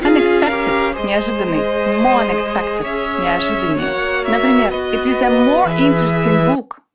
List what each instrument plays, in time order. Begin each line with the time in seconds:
0.00 cello C#4, viola F4, violin G#4 F5
0.46 viola G4, violin A#4
0.93 cello G#3, viola G#4, violin C5 D#5
2.81 cello C#4, violin C#5 E5
3.75 cello A#3, viola F#4, violin F#5
4.24 violin E5
4.69 cello B3, violin B4 D#5
5.65 cello E3, viola G#4, violin E5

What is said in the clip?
Unexpected– неожиданный, more unexpected– неожиданнее. Например, It is a more interesting book.